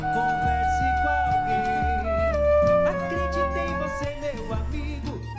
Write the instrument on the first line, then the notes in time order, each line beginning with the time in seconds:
flute
0.00 F#5
2.03 E5
2.32 D5
2.91 C#5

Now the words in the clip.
converse com alguém. Acredite em você, meu amigo,